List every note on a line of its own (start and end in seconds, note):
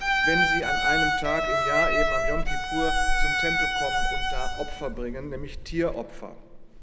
0.00 0.62 G5
0.62 1.23 F#5
1.24 2.45 E5
2.45 4.92 F#5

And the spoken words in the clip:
wenn sie an einem Tag im Jahr, eben am Yom Kippur, zum Tempel kommen und da Opfer bringen, nämlich Tieropfer.